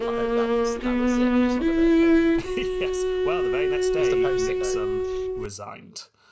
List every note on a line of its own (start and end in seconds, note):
0.00 0.80 A#3
0.82 1.61 B3
1.61 2.42 E4
2.43 5.45 F#4